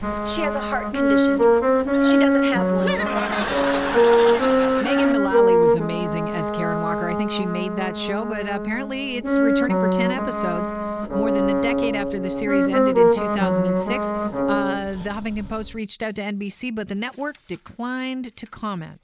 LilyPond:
\new Staff \with { instrumentName = "bassoon" } { \time 4/4 \tempo 4 = 130 gis2 cis'4 ais8 c'8 | cis'4. fis4 gis4 cis8~ | cis8 ais4 c'4 cis'4 ais8~ | ais8 gis2.~ gis8~ |
gis1 | cis'4 fis4 gis2 | cis2. cis'8 c'8 | ais8 gis8 fis4 gis4 cis4 | }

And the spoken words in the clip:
She has a heart condition. She doesn't have one. Megan Mullally was amazing as Karen Walker. I think she made that show, but apparently it's returning for 10 episodes. More than a decade after the series ended in 2006, uh, the Huffington Post reached out to NBC, but the network declined to comment.